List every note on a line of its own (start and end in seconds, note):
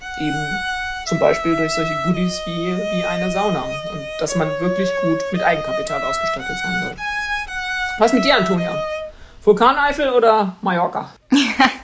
0.00 1.06 F#5
1.06 2.13 E5
2.13 4.27 D#5
4.28 5.34 C#5
5.34 5.88 D#5
5.88 6.39 E5
6.39 6.92 F#5
6.97 7.47 G#5
7.47 8.00 F#5
8.03 8.57 E5
8.57 9.10 D#5